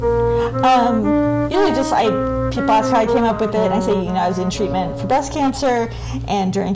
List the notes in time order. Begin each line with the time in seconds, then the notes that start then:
0.00 A#3
0.51 C4
1.02 D4
1.51 D#4
2.03 C4
2.53 C#4
2.78 C4
3.05 A#3
3.27 G#3
3.54 F#3
4.04 G#3
4.52 C#3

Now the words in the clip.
Um, usually, just I people ask how I came up with it, and I say, you know, I was in treatment for breast cancer, and during